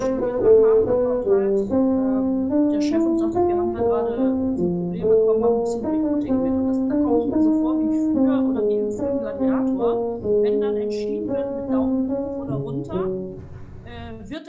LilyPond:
\new Staff \with { instrumentName = "tuba" } { \time 4/4 \tempo 4 = 144 c'8 b8 a4 b4 g4 | c'2 d'4 e'4 | f'4 ais4 c'4 f4 | a4 ais4 dis'8 d'8 c'4~ |
c'8 d'8 ais8 dis'2 c'8~ | c'8 gis4 cis'4 c'4 ais8~ | ais8 gis2~ gis8 cis'4 | c'4 cis'4 cis4 fis4 | }